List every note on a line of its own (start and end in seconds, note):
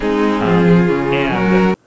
0.00 0.44 G#3
0.00 0.87 C4
0.00 0.44 D#4
0.00 1.31 G#4
0.44 0.89 F3
0.44 1.32 F4
0.87 1.30 C#3
0.87 1.74 C#4
1.30 1.74 F#3
1.30 1.74 F#4
1.30 1.74 A#4